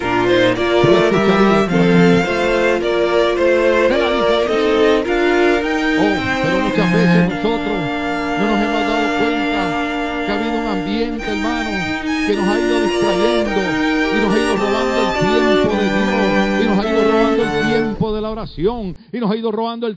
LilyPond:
<<
  \new Staff \with { instrumentName = "violin" } { \time 4/4 \tempo 4 = 107 ais'8 c''8 d''4 e''4 f''4~ | f''4 d''4 c''4 d''4 | dis''4 f''4 g''2 | gis''4 f''2.~ |
f''1 | g''4. gis''8 ais''2 | g''4. ais''8 a''2 | g''2 e''4 fis''4 | }
  \new Staff \with { instrumentName = "violin" } { \time 4/4 f'4 ais'2 a'4 | c''4 ais'4 c''4 ais'4 | a'4 ais'2 c''4~ | c''4 ais'2.~ |
ais'1~ | ais'2. d''4 | ais'2 dis''4 d''4 | b'2 a'2 | }
  \new Staff \with { instrumentName = "viola" } { \time 4/4 d'8 dis'8 f'4 g'4 c'4 | f'1 | dis'4 f'4 dis'2~ | dis'4 d'2.~ |
d'1 | dis'2 f'2 | dis'4 g'2 fis'4 | d'2 cis'4 a4 | }
  \new Staff \with { instrumentName = "cello" } { \time 4/4 ais,4 ais8 a8 g4 f4 | a4 ais4 a4 ais4 | c'4 d'4 dis'4 c'4 | f4 ais2.~ |
ais1 | dis'2 d'4 ais4 | dis'4. d'8 c'4 d'4 | g2 a4 d4 | }
>>